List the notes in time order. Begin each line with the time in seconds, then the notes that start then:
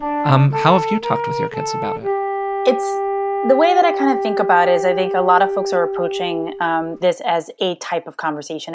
0.00 D4
0.51 A4
1.00 A#4
1.51 A4
2.00 G4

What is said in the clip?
Um, how have you talked with your kids about it? It's the way that I kind of think about it is I think a lot of folks are approaching um, this as a type of conversation.